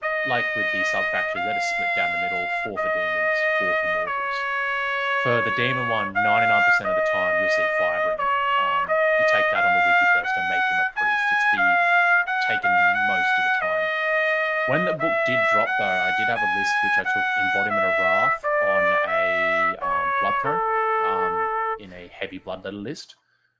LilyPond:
\new Staff \with { instrumentName = "trumpet" } { \time 4/4 \tempo 4 = 88 dis''2 f''2 | dis''2 cis''2~ | cis''4 f''4 dis''2 | cis''4 dis''4 f''4 fis''4 |
gis''4 f''4 fis''8 f''8 fis''4 | dis''2 e''4 fis''4 | gis''4 fis''4 e''4 d''4 | e''4 cis''4 a'2 | }